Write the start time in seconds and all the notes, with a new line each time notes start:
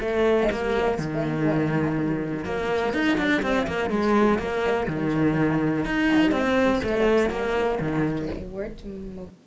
0.00 A3
0.51 A#3
0.98 D#3
2.44 A#3
2.93 D#4
3.17 D4
3.42 C4
3.67 A#3
3.90 G#3
4.38 A#3
4.87 D#3
5.85 D#4
6.31 C4
6.83 A3
7.29 A#3
7.79 D#3